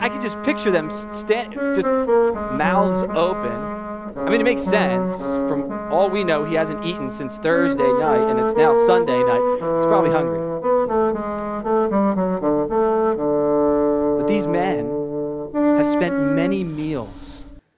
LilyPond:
\new Staff \with { instrumentName = "bassoon" } { \time 4/4 \tempo 4 = 116 gis2. cis'8 c'8 | ais8 gis8 fis4 gis2 | cis4 fis4 cis4 gis4~ | gis2~ gis8 cis'8 b8 a8~ |
a8 ais4 b4 e4.~ | e8 b8 a8 gis4 a8 g8 fis8 | d8 a4 d2~ d8~ | d2 d'4 cis'4 | }